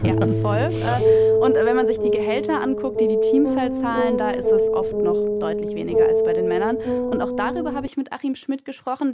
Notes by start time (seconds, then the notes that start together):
0.00 A2
0.98 A3
1.96 G#3
2.95 A3
3.44 C4
3.94 B3
4.43 A3
4.91 G#3
5.90 A3
6.84 B3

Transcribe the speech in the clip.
Ja, voll. ja. Äh, und wenn man sich die Gehälter anguckt, die die Teams halt zahlen, da ist es oft noch deutlich weniger als bei den Männern. Und auch darüber habe ich mit Achim Schmidt gesprochen.